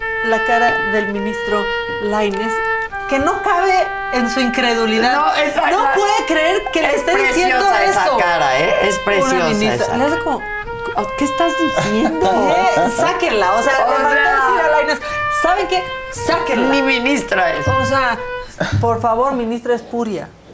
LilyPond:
\new Staff \with { instrumentName = "oboe" } { \time 4/4 \tempo 4 = 104 a'2 ais'2 | a'4 g'2.~ | g'2 c''2 | b'4 g'4 c''2~ |
c''4 ais'4 gis'8 ais'8 c''4~ | c''4 ais'2 c''4 | a'4 ais'4 d''4 c''4 | ais'2 c''4. b'8 | }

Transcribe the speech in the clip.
la cara del ministro Laines que no cabe en su incredulidad. No, No, esa- esa- puede creer que le es esté diciendo esa eso. cara, ¿eh? Es Una preciosa ministra. esa Le hace como, ¿Qué estás diciendo? ¿qué? Sáquenla. O sea, O le faltó sea- decir a Lainez, ¿saben qué? Sáquenla. Ni ministra es. O sea, por favor, ministra Espuria.